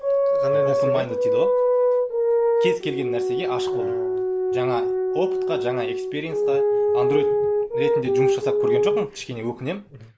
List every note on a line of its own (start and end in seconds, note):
0.00 1.05 C#5
1.07 2.10 B4
2.10 2.79 A#4
2.79 6.28 F#4
6.28 7.68 G#4
7.70 8.04 A#4
8.04 8.38 G4
8.38 9.08 G#4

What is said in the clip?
Қандай open minded дейді ғой. Кез келген нәрсеге ашық болдым. Жаңа опытқа жаңа экспириенсқа андроид ретінде жұмыс жасап көрген жоқпын. Кішкене өкінемін.